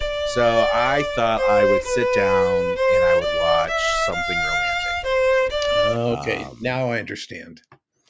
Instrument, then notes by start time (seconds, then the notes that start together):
violin
0.00 D5
1.36 C5
1.84 B4
2.76 C5
3.21 D5
3.67 E5
4.12 F5
5.03 C5
5.50 D5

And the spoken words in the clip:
So I thought I would sit down and I would watch something romantic. Okay, Um, now I understand.